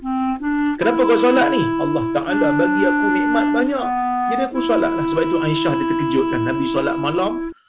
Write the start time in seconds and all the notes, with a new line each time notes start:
0.00 C4
0.39 D4
0.78 E4
2.26 D4
3.76 B3
4.51 E4